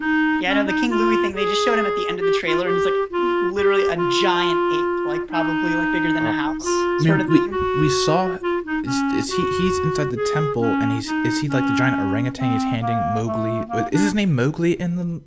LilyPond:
\new Staff \with { instrumentName = "clarinet" } { \time 4/4 \tempo 4 = 136 dis'4 cis'8 dis'8 f'4 gis'4~ | gis'4 g'8 f'8 g'4 f'4 | g'4 f'2. | dis'2. f'4 |
dis'8 f'8 fis'2 f'8 dis'8 | cis'4 fis'2 gis'4 | cis'4 dis'4 cis'2 | c'4 ais4 a4 ais8 d'8 | }